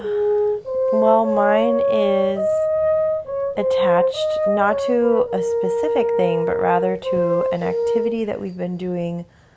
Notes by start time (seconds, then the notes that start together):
0.00 G#4
0.65 C5
1.20 C#5
2.35 D#5
3.25 C#5
3.55 C5
4.13 D#5
4.67 C#5
5.00 B4
5.27 A#4
7.02 C5
7.60 A#4